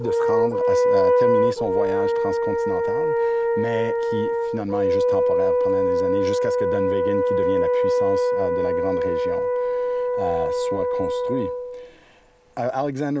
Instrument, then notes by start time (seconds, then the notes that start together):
horn
0.00 A#4
0.51 B4
1.56 A#4
4.68 B4